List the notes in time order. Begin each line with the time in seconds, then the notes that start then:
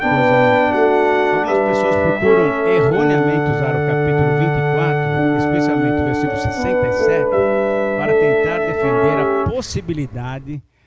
0.00 B3 D4 B4 G5
0.70 A3 F#4 F#5
1.47 G3 B4 E5
2.21 A3 C#4 A4
2.91 D3 D4 F#5
5.15 D4
6.23 C#4
6.56 B3 B4
6.98 A3
7.31 G3 E5
8.04 A3 A4
8.81 C#4
9.14 G4